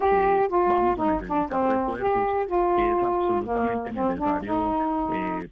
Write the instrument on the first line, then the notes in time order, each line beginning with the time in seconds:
saxophone
0.00 G4
0.48 F4
0.96 D#4
1.27 D4
1.49 C4
1.98 G4
2.46 F4
3.43 A#3
3.93 C4
4.17 D4
4.44 D#4